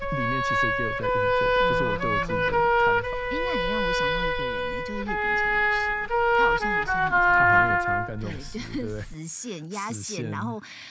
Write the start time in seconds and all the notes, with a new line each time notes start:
0.00 C#5
1.02 B4
1.99 C#5
2.28 B4
2.51 A#4
3.02 B4
5.06 G#4
6.09 A#4
6.60 G#4
6.86 F#4
7.10 F4